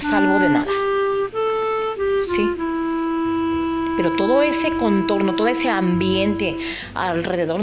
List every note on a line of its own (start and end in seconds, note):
0.01 0.65 D4
0.65 1.29 G4
1.32 1.96 A4
1.96 2.26 G4
2.26 2.56 F4
2.56 6.75 E4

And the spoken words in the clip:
salvo de nada. ¿Sí? Pero todo ese contorno, todo ese ambiente alrededor